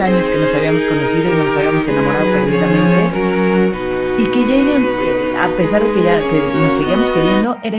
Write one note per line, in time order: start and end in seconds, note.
0.00 0.31 C4
0.00 2.47 D#4
0.00 1.25 G#4
0.00 0.65 C5
0.33 0.64 C#4
0.65 1.26 D#4
0.65 1.87 A#4
1.25 1.88 D#3
1.25 1.85 G4
1.85 2.17 G#3
1.85 3.09 G#4
1.85 2.48 B4
2.17 2.48 F#3
2.47 3.10 F3
2.47 3.70 C#4
2.47 3.11 C#5
3.11 3.71 F#3
3.11 5.59 F#4
3.11 3.72 A#4
3.71 5.57 B2
3.71 6.20 D#4
3.71 6.18 B4
5.60 6.20 G#3
5.60 6.53 G#4
6.18 6.82 A#3
6.18 6.83 C#4
6.18 6.80 C#5
6.53 7.45 F#4
6.84 7.45 B3
6.84 7.15 B3
6.84 7.45 D#5
7.17 7.45 D#4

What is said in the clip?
años que nos habíamos conocido y nos habíamos enamorado perdidamente y que ya era, eh, a pesar de que ya que nos seguíamos queriendo, era